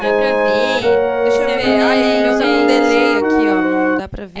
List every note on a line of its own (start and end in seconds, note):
0.00 0.80 G#3
0.00 0.82 D#4
0.00 0.81 C5
0.00 0.80 G#5
0.81 1.62 A#3
0.81 1.62 A#4
0.81 1.62 C#5
0.81 2.41 F#5
1.62 2.41 C4
1.62 3.20 G#4
1.62 2.42 D#5
2.41 3.21 D4
2.41 3.61 A#4
2.41 3.22 F5
3.20 4.00 D#4
3.20 4.00 F#4
3.20 4.00 F#5
3.61 4.00 C5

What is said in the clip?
Dá pra ver? Deixa Esse eu é ver. Ai, que neném, o meu tá com delay aqui, ó. Não dá pra ver.